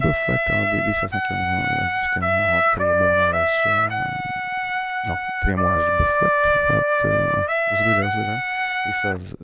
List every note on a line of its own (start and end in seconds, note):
0.00 1.10 E5
1.11 2.21 F#5
2.21 2.76 E5
2.78 3.33 D5
3.33 3.88 E5
3.89 5.56 F#5
5.56 7.48 D5
7.48 8.02 E5
8.02 9.13 F#5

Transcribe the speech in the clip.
buffert? Ja, vissa snackar om att du ska ha tre månaders, eh, ja, tre månaders buffert för att, eh, och så vidare. och så vidare. Vissa,